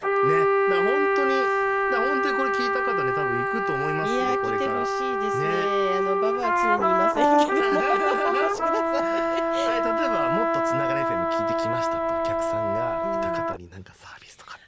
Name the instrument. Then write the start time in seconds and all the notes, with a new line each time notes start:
trombone
0.03 G4
6.42 F4
6.81 E4
7.15 D4
7.48 G4
8.58 E4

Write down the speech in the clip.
ね。だ本当に、だ本当にこれ聞いた方ね、多分行くと思いますよ、これから。来てほしいですね。ねあの、ババは常にいませんけど、お越しください。はい、例えば、 もっとつながれ FM 聞いてきましたとお客さんがいた方になんかサービスとか。